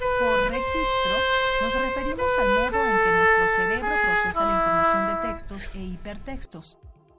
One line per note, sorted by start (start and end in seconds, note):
0.00 0.52 B4
0.52 2.15 C5
2.17 2.71 B4
2.71 3.80 A4
3.81 4.34 G#4
4.34 5.43 E4